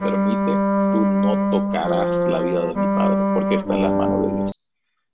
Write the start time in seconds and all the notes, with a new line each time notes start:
0.00 G3
1.82 F3
2.74 G3
3.64 G2